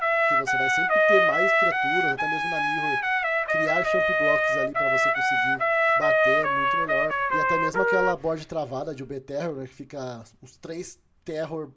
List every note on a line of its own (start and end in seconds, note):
0.00 0.43 E5
0.46 0.89 F#5
0.89 1.32 D#5
1.32 1.71 E5
1.71 2.14 F#5
2.17 3.02 G#5
3.02 3.23 F#5
3.23 3.45 E5
3.47 3.67 D#5
3.67 3.84 E5
3.84 4.70 D#5
4.74 5.14 E5
5.14 5.57 F#5
5.59 6.01 E5
6.01 6.43 D#5
6.43 6.86 C#5
6.87 7.09 D#5
7.09 7.30 C#5
7.30 7.73 C5
7.74 8.17 A#4